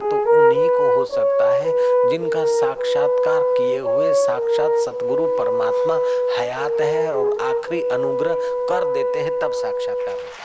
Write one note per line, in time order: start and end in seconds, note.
0.00 0.25 G#4
0.25 0.53 A#4
0.53 1.07 B4
1.09 1.63 C#5
1.63 2.17 B4
2.19 2.73 A#4
2.75 3.82 B4
3.82 4.34 C#5
4.34 4.89 A#4
4.89 6.53 B4
6.56 7.10 A#4
7.10 7.36 G#4
7.36 7.63 A#4
7.64 10.37 B4